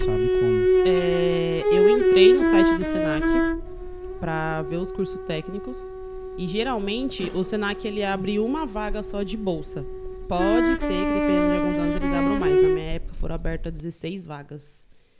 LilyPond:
\new Staff \with { instrumentName = "viola" } { \time 4/4 \tempo 4 = 150 fis'1 | gis'4 fis'4 e'4 dis'4 | e'4 fis'2.~ | fis'1~ |
fis'1~ | fis'1~ | fis'2 e'4 d'4~ | d'2 cis'4 fis'4 | }